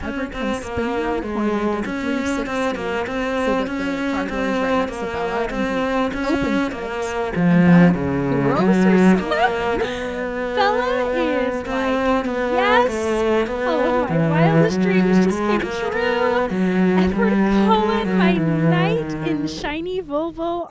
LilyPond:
\new Staff \with { instrumentName = "cello" } { \time 4/4 \tempo 4 = 98 cis'8 c'8 ais4 gis4 cis'4 | c'8 ais8 c'4 cis'4 c'4 | ais4 c'4 cis'4 ais4 | f4 cis4 fis4 ais4 |
b2. c'4 | b4 a4 b4 e4 | fis4 gis8 ais8 b4 fis4 | g4 gis8 fis8 e4 dis4 | }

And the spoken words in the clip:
Edward comes spinning around the corner, does a 360 so that the car door is right next to Bella, and he opens it, and Bella throws herself in. Bella is like, yes, all of my wildest dreams just came true. Edward Cullen, my knight in shiny Volvo